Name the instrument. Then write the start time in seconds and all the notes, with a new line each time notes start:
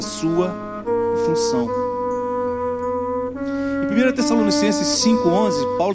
bassoon
0.00 G#3
0.84 A#3
1.64 B3
3.33 C#4
4.16 D4
4.98 B3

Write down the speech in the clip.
sua função. Em 1 Tessalonicenses 5,11, Paulo